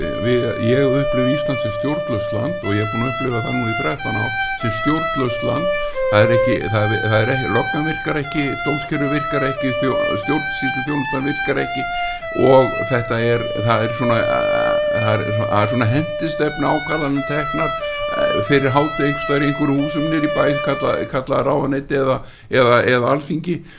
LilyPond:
\new Staff \with { instrumentName = "violin" } { \time 4/4 \tempo 4 = 91 d''1 | e''4 f''4 g''4 e''4 | d''4 c''4 g''2~ | g''8 f''4 e''4 d''4 g''8~ |
g''8 a''8 g''8 f''4 e''4. | d''1~ | d''4 fis''4 e''4 d''4 | e''2 d''2 | }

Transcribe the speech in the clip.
við, ég upplifi Ísland sem stjórnlösland og ég er búin að upplifa það núna í 13 ár sem stjórnlösland það er ekki, það er, það er ekki lokkan virkar ekki, dómskerfi virkar ekki stjórnsýslu þjónustan virkar ekki og þetta er það er svona, er, er svona hendistefna ákallanum teknar fyrir hátu einhverstaður einhverju húsum nýri bæð kalla, kalla ráðanetti eða, eða, eða alþingi.